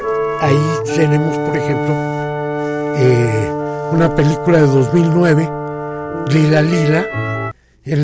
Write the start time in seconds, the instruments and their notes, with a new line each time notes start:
0.00 tuba A3, trombone E4, horn A4, trumpet C#5
0.43 tuba A2
0.84 tuba D3, trombone D4, trumpet F#5
3.57 trumpet F5
6.10 tuba E3
6.29 tuba F3
6.48 tuba G3
6.69 tuba A3, trumpet E5
7.09 tuba A2, trombone C#4
7.32 horn G4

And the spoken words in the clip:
ahí tenemos, por ejemplo, eh, una película de 2009, Lila Lila, en